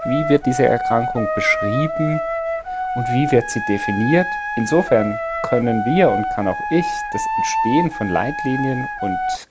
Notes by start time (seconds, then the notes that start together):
0.00 E5
0.40 F#5
1.15 D#5
1.86 E5
2.63 F#5
3.38 G#5
4.86 E5
5.62 F#5
6.39 G#5
7.11 A5
7.89 G#5
8.98 F#5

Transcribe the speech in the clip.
wie wird diese Erkrankung beschrieben und wie wird sie definiert? Insofern können wir und kann auch ich das Entstehen von Leitlinien und